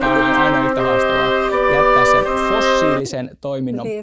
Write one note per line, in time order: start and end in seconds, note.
0.00 1.50 C4
0.00 0.72 D#4
0.00 0.75 G4
0.00 0.74 C5
0.75 3.00 G4
0.75 1.51 C5
0.75 1.50 D#5
1.50 2.25 B3
1.50 2.25 D5
1.50 2.24 D5
2.24 3.00 C4
2.24 2.99 C5
2.24 3.00 D#5